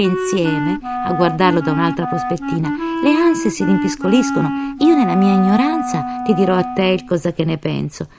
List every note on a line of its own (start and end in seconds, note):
0.00 0.39 F#4
0.40 0.79 D4
0.80 1.39 B3
1.39 1.58 D4
1.58 1.97 C#4
1.97 2.37 B3
2.38 2.57 C#4
2.60 2.77 D4
2.77 3.56 E4
3.56 3.95 D4
3.98 4.76 C#4
4.76 7.13 B3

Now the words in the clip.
insieme, a guardarlo da un'altra prospettina, le ansie si rimpiscoliscono. Io nella mia ignoranza ti dirò a te il cosa che ne penso,